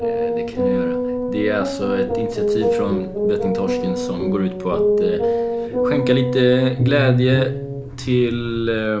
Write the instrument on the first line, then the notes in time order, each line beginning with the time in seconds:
tuba
0.00 A#3
0.55 B3
1.60 C#4
1.82 B3
2.09 A#3
2.34 G#3
2.61 A#3
2.88 F#3
3.14 G#3
3.39 A#3
3.65 B3
4.18 F#3
4.71 G#3
5.19 A#3
5.72 B3
6.78 B2
7.32 C#3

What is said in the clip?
det kan jag göra. Det är alltså ett initiativ från Bettingtorsken som går ut på att skänka lite glädje till